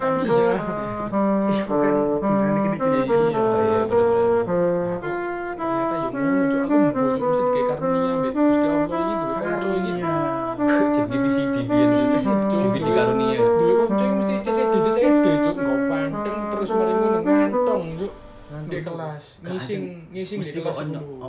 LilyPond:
\new Staff \with { instrumentName = "bassoon" } { \time 4/4 \tempo 4 = 108 c'8 ais8 gis4 g4 d4 | g4 c'8 ais8 a4 ais4 | f4 f'4 e'4 cis'4 | d'8 c'8 b4 c'4 d'4 |
e'4 f'4 e'4 d'4 | cis'4 d'4 g4 a4 | ais4 g4 a4 d'4 | cis'4 gis4 a4 d'8 b8 | }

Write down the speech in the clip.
Tamiya. Iku kan dolanan kene cilik. Iya. Oh, iya, bener-bener. lah kok ternyata yo ngono, Cuk. Aku Cuk mesti dikek karunia mbek Gusti Allah iki duwe kanca iki. Karunia. Jenenge VCD biyen Iya, Cuk. DVD duwe- karunia. Duwe kanca iki mesti CCD CCD, Cuk. Engko panteng terus mari ngono ngantong, Cuk. Di kelas, Gak ngising ngising di kelas dulu.